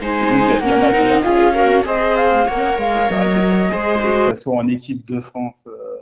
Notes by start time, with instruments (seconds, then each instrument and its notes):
0.00 cello G#3, viola D#4 C5, flute G#5
0.59 cello A#3, viola C#4 A#4, flute F#5
0.92 cello C4, viola D#4
1.22 cello C#4, viola F4 G#4, flute F5
1.53 viola F#4 A#4
1.84 cello C4, viola G#4 C5, flute D#5
2.16 flute F5
2.46 cello A#3, viola A#4 C#5, flute F#5
2.77 cello G#3, flute F5
3.09 cello F#3, flute D#5
3.69 cello G#3, viola G#4 C5
4.02 viola F#4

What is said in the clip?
Et donc, il y, en avait un euh, vraiment que j'aimais bien, c'était Gérald de Passy. Et que ça soit en équipe de France, euh,